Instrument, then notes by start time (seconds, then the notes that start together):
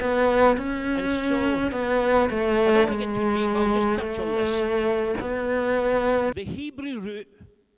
cello
0.00 B3
0.57 C#4
1.71 B3
2.30 A3
2.87 G#3
3.99 A3
5.20 B3